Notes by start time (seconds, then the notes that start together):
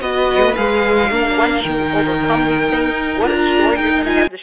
0.00 B3 F#4 B4 D#5
0.54 G#3 G#4 F5
1.09 A#3 D4 A#4
1.62 D#3 D#4 G5
2.68 D#4
3.21 D4 F4 A#5
3.74 D#4 G5
4.04 F4 G#5